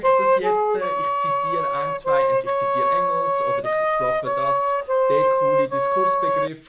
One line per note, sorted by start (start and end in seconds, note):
0.02 0.40 C5
0.40 0.79 G#4
0.79 2.00 C#5
2.03 2.43 C5
2.43 3.62 C#5
3.62 4.23 D#5
4.23 4.84 C#5
4.87 5.68 C5
5.68 6.48 C#5